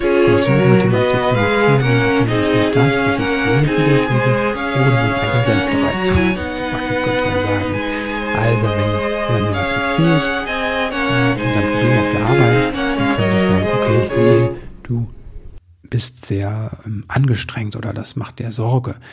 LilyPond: <<
  \new Staff \with { instrumentName = "violin" } { \time 4/4 \tempo 4 = 132 cis''2 dis''4 f''4 | fis''4 dis''4 f''4 fis''4 | gis''2 f''2 | fis''8 ais''4 gis''8 fis''2~ |
fis''4 gis''2 dis''4~ | dis''4 f''4 fis''4 gis''4 | fis''4 gis''2 f''4 | fis''8 f''8 dis''2 cis''4 | }
  \new Staff \with { instrumentName = "violin" } { \time 4/4 gis'4 ais'4 b'2 | ais'4 gis'2 ais'4 | gis'4 c''4 cis''2~ | cis''2~ cis''8 b'4.~ |
b'2 c''2~ | c''4 cis''2 dis''4 | cis''4 c''2 gis'4 | cis''2 c''4 gis'4 | }
  \new Staff \with { instrumentName = "viola" } { \time 4/4 f'4 fis'2 gis'4 | cis'4 dis'4 cis'2 | dis'4 gis'2. | cis'4 fis'8 e'8 dis'2~ |
dis'2. gis'4~ | gis'1 | cis'4 dis'2 f'8 dis'8 | cis'4 ais'4 gis'8 fis'8 f'4 | }
  \new Staff \with { instrumentName = "cello" } { \time 4/4 cis'4 fis4 b4 gis4 | ais4 c'4 cis'4 ais4 | c'4 gis4 cis'4. b8 | ais8 gis8 fis4 b2~ |
b4 gis2.~ | gis4 cis'2 c'4 | ais4 gis2 cis'8 c'8 | ais8 gis8 fis4 gis4 cis4 | }
>>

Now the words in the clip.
versuche, mit jemandem zu kommunizieren, indem ich nur das, was ich sehe, wiedergebe, ohne meinen eigenen Senf dabei zu, zu backen, könnte man sagen. Also, wenn jemand mir was erzählt, von seinem Problem auf der Arbeit, dann könnte ich sagen, okay, ich sehe, du bist sehr ähm, angestrengt oder das macht dir Sorge.